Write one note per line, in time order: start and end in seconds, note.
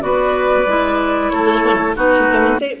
0.00 0.66 B3
0.00 0.65 F#4
0.00 1.32 B4
0.00 1.28 D5
0.66 1.30 G#3
0.66 1.95 E4
1.28 1.96 A3
1.28 1.96 A4
1.28 1.93 C#5
1.95 2.28 B3
1.95 2.59 D#4
1.95 2.59 F#4
1.95 2.59 B4
2.30 2.59 A3